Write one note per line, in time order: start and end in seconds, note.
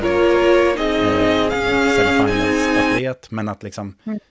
0.00 0.77 A#3
0.00 0.74 F4
0.00 0.75 A#4
0.00 0.77 C#5
0.74 1.52 C4
0.74 1.49 D#4
0.74 2.99 G#4
0.74 1.49 D#5
1.49 2.27 C#4
1.49 2.28 C#4
1.49 2.24 F5
2.27 2.99 C4
2.27 2.99 D#4
2.27 2.99 G#5